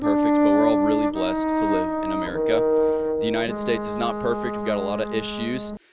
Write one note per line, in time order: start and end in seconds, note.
0.00 1.13 D4
1.13 2.28 D#4
2.32 3.46 D#3
3.46 5.76 G#3